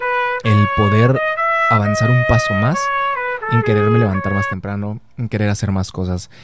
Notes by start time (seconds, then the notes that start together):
0.00 B4
0.44 C#5
1.14 D#5
1.36 E5
1.83 D#5
2.72 C#5
3.15 B4
3.41 A4
3.62 G#4
4.13 C#5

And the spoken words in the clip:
el poder avanzar un paso más en quererme levantar más temprano, en querer hacer más cosas.